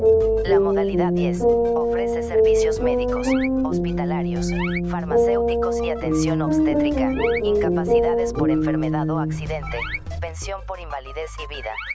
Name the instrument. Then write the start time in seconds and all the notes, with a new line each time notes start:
tuba
0.00 A3
0.46 G3
0.92 F3
1.40 A#3
2.32 A3
2.80 B3
3.25 C4
3.69 F3
5.10 A#3
6.02 D#3
6.46 D#4
6.71 D4
6.94 C4
7.18 A#3
7.40 G#3
7.63 F3
7.87 A#3
8.36 D#3